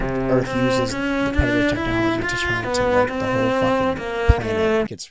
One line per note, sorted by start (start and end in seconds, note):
0.00 0.44 C3
0.45 0.89 C4
0.90 1.34 C#4
1.34 1.75 D4
1.75 2.19 E4
2.22 2.64 F4
2.64 3.08 B3
3.08 3.96 C4
3.97 4.41 A#3
4.42 4.86 A3